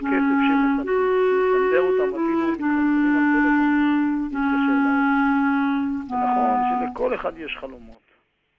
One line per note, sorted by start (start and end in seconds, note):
0.00 0.83 C#4
0.83 2.12 F#4
2.12 2.56 E4
2.58 4.30 D4
4.30 6.04 C#4
6.06 6.93 B3